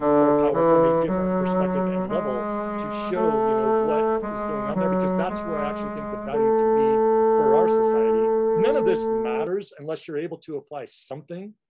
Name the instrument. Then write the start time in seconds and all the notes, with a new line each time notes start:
bassoon
0.00 D3
0.53 E3
1.07 F#3
2.08 G#3
3.14 A3
4.21 G#3
4.74 F#3
5.28 G#3
6.31 A3